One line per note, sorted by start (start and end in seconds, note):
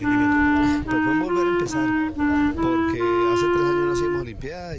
0.00 0.84 D4
0.84 1.25 D#4
1.25 1.67 F4
1.67 2.10 D#4
2.15 2.53 D4
2.53 2.96 E4
2.96 4.24 F4